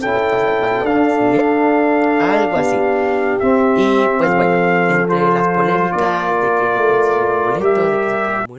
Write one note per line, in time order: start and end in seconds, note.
0.00 0.83 C#4
0.00 0.86 E4
0.00 2.54 A4
0.00 0.85 G5
0.83 2.52 D4
0.83 3.41 D4
0.83 3.39 F5
2.54 3.38 B3
2.54 4.23 G4
3.39 5.08 C4
3.39 4.23 C4
3.39 4.22 E5
4.22 5.92 F3
4.22 5.93 A4
4.22 5.06 F5
5.08 7.60 F4
5.08 5.91 C5
5.91 6.77 A#3
5.91 8.46 A#4
5.91 7.60 D5
6.77 7.59 A3
7.59 8.44 G3
7.59 8.45 G4
7.59 8.46 E5